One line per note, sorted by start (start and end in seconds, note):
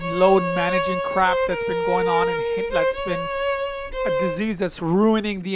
0.00 1.22 C#5
1.25 1.49 C5
1.49 2.70 A#4
2.70 2.94 C5
2.94 3.91 C#5
3.92 4.41 C5